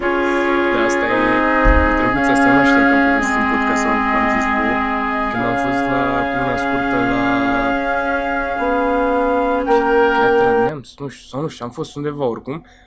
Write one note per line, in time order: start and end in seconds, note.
0.00 1.06 C#4
0.00 1.06 F4
0.00 9.65 G#4
0.00 1.08 C#5
1.07 2.14 C4
1.07 2.12 D#4
1.07 2.15 D#5
2.12 3.19 C#4
2.12 3.21 C#4
2.12 3.19 F5
3.19 5.35 G#3
3.19 5.33 C4
3.19 5.33 D#5
5.33 7.50 C#3
5.33 10.69 C#4
5.33 9.62 F5
7.50 8.57 C#4
8.58 9.65 B3
9.65 10.69 A#3
9.65 10.69 A#4
9.65 10.69 G5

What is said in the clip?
Da, asta e, e drăguț asta, nu mai știu dacă am povestit în podcast sau v-am zis vouă. Când am fost la, cu una scurtă la Pi- Piatra Neamț, nu știu, sau nu știu, am fost undeva oricum